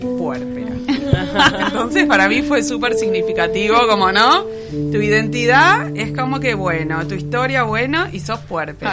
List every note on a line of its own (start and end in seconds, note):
0.00 0.94 B3
0.98 1.89 C#4
1.89 2.83 D4
2.83 4.69 A3
4.69 7.50 D3